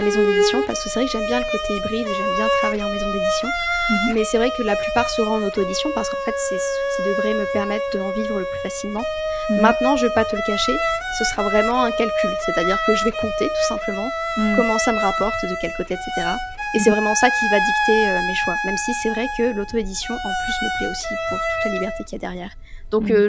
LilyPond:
\new Staff \with { instrumentName = "violin" } { \time 4/4 \tempo 4 = 87 gis'4 dis''2 cis''4 | dis''4 f''4 dis''2 | cis''1~ | cis''4 dis''2 e''4 |
fis''8 e''8 dis''4 e''4 dis''4 | e''2. fis''4 | gis''1~ | gis''4 fis''4. e''4. | }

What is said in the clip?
maison d'édition, parce que c'est vrai que j'aime bien le côté hybride et j'aime bien travailler en maison d'édition. Mmh Mais c'est vrai que la plupart seront en auto-édition, parce qu'en fait, c'est ce qui devrait me permettre d'en vivre le plus facilement. Mmh Maintenant, je vais pas te le cacher, ce sera vraiment un calcul, c'est-à-dire que je vais compter tout simplement mmh. comment ça me rapporte, de quel côté, etc. Et c'est vraiment ça qui va dicter mes choix. Même si c'est vrai que l'auto-édition, en plus, me plaît aussi pour toute la liberté qu'il y a derrière. Donc, mmh.